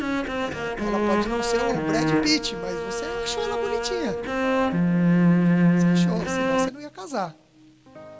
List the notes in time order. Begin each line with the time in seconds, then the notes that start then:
0.00 C#4
0.27 C4
0.52 A#3
0.78 G#3
1.26 A#3
1.74 D#3
2.25 A#3
4.26 C4
4.72 F3
6.25 C4